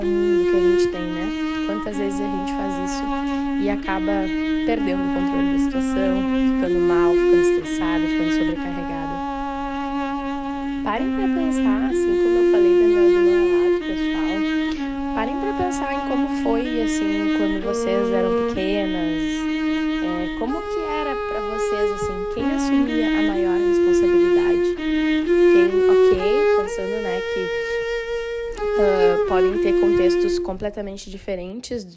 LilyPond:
\new Staff \with { instrumentName = "viola" } { \time 4/4 \tempo 4 = 63 f'4 dis'4 cis'2 | dis'4 cis'4 c'4 f'4 | dis'4 cis'2~ cis'8 c'8~ | c'8 f'2 dis'4 cis'8~ |
cis'4. dis'4 ais4 dis'8~ | dis'4. gis'2 cis'8 | dis'8 f'4. dis'8 f'8 fis'8 gis'8 | ais'2 gis'8. fis'16 f'4 | }